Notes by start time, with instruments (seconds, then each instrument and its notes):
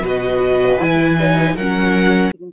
0.00 cello B2, viola F#4, violin B4
0.07 violin D#5
0.79 cello E3, viola E4, violin G#5
1.18 viola D#4
1.55 cello F#3, viola C#4, violin A#4 F#5